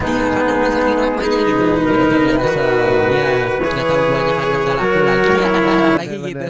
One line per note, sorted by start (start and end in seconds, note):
0.00 2.39 G#3
0.00 1.19 B3
0.00 1.19 D#4
0.00 1.21 G#4
1.19 2.39 D#4
1.19 1.79 G#4
1.19 3.60 B4
1.82 2.40 A#4
2.39 3.59 D#3
2.39 3.59 F#4
2.39 4.80 B4
3.59 4.79 E3
3.59 4.78 G#4
3.59 5.97 C#5
4.78 5.97 F#3
4.78 5.38 F#4
4.78 5.97 A#4
5.41 5.97 E4